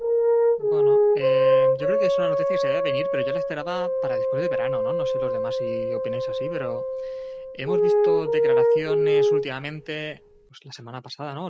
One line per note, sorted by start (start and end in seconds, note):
0.00 0.59 A#4
0.59 1.19 G#4
1.19 1.79 C5
1.79 3.58 C#5
3.58 7.63 C5
7.63 8.23 G#4
8.24 8.84 A#4
8.86 9.46 G#4